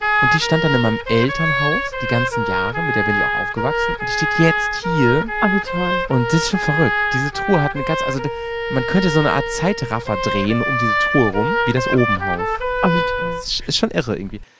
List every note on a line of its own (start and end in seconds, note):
0.01 0.40 G#4
0.40 1.03 A#4
1.06 1.27 C5
1.27 1.90 C#5
1.91 2.31 C5
2.31 2.73 A#4
2.73 3.56 G#4
3.56 3.98 A#4
3.98 4.82 G#4
4.82 5.24 A#4
5.27 5.65 G#4
5.65 6.07 C5
6.09 6.51 A#4
6.52 7.33 G#4
7.33 7.74 G4
7.74 8.16 C5
8.17 10.05 A#4
10.05 10.47 C5
10.48 11.32 D5
11.33 11.75 A#4
11.75 11.96 C5
11.97 12.18 D5
12.19 12.37 G4
12.37 12.58 A4
12.60 13.44 B4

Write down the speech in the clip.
und die stand dann in meinem Elternhaus die ganzen Jahre, mit der bin ich auch aufgewachsen und die steht jetzt hier. Ah, oh, wie toll. Und das ist schon verrückt. Diese Truhe hat eine ganz, also man könnte so eine Art Zeitraffer drehen um diese Truhe rum, wie das Obenhaus. Ah, oh, wie toll. Das ist schon irre irgendwie.